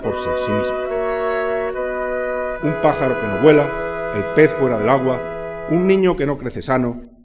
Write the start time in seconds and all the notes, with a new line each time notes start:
0.00 B3 F#4 B4 D#5
0.85 A#3 C#5 E5
1.73 B3 B4 D#5
2.58 E3 G#4 E5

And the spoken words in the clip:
por ser sí misma. Un pájaro que no vuela, el pez fuera del agua, un niño que no crece sano,